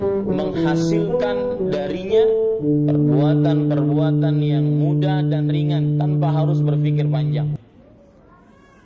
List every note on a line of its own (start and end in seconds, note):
0.00 0.23 G3
0.27 0.53 F#3
0.54 1.06 E3
1.08 1.57 B3
1.57 2.09 F#3
2.09 2.59 A3
2.59 7.55 D3